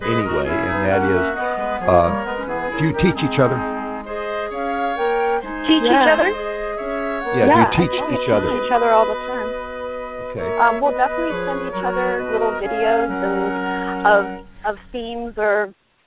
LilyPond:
<<
  \new Staff \with { instrumentName = "flute" } { \time 4/4 \tempo 4 = 133 dis''4 e''4 fis''8 e''8 dis''4 | cis''4 b'4 ais'4 gis'4~ | gis'4 dis''4 f''4 g''4 | gis''2 dis''4 e''4 |
fis''4 dis''2.~ | dis''2. e''4 | dis''4 cis''2 dis''4 | f''4 fis''2. | }
  \new Staff \with { instrumentName = "oboe" } { \time 4/4 b'8 ais'8 gis'4 fis'4. b'8 | gis'8 ais'4 gis'4 g'8 dis'4~ | dis'4 c''4 cis''2 | c''2. cis''4~ |
cis''4 b'2.~ | b'2. cis''4 | b'2 ais'4 b'8 ais'8 | gis'4 ais'2. | }
  \new Staff \with { instrumentName = "clarinet" } { \time 4/4 gis'8 fis'8 e'8 dis'8 cis'4 b4~ | b8 ais8 b16 cis'16 b8 e'8 dis'16 cis'16 c'4~ | c'4 gis'2 ais'4 | dis'2 gis'2 |
fis'1~ | fis'1~ | fis'4 gis'4 fis'2 | cis'1 | }
  \new Staff \with { instrumentName = "bassoon" } { \time 4/4 gis4 cis'8 b8 ais4 b8 gis8 | f8 g8 gis8 e8 cis8 dis8 gis4~ | gis2 cis'4 ais4 | gis2. cis'4 |
ais4 b2.~ | b2. ais4 | b4 f4 fis4 b,4 | cis4 fis2. | }
>>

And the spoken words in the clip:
anyway, and that is, uh, do you teach each other? Teach Yeah. each other? Yeah, yeah, do you teach think each other? Teach each other all the time. Okay. Um, we'll definitely send each other little videos and of of themes or